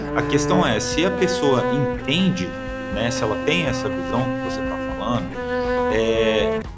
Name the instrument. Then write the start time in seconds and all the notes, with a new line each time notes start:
cello
0.00 D3
0.67 B3
2.00 C4
5.33 B3
5.96 A3